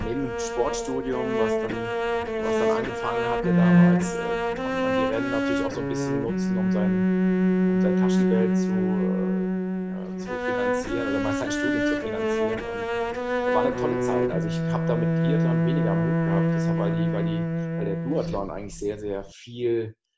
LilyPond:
\new Staff \with { instrumentName = "cello" } { \time 4/4 \tempo 4 = 105 ais2 a4 ais4 | a4 ais4 f4 ais4 | c'4 cis'4 cis4 fis4~ | fis1~ |
fis2 b4 cis'4 | d'4 a4 ais4 b4 | b,4 e2.~ | e1 | }